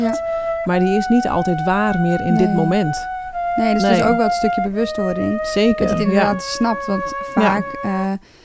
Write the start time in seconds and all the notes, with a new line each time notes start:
0.00 E5
0.69 F#5
3.32 F5
4.73 D#5
6.03 C#5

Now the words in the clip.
Ja. Maar die is niet altijd waar meer in dit moment. Nee, dus Nee. dus ook wel het stukje bewustwording. Zeker. Dat je het inderdaad snapt. Want vaak eh,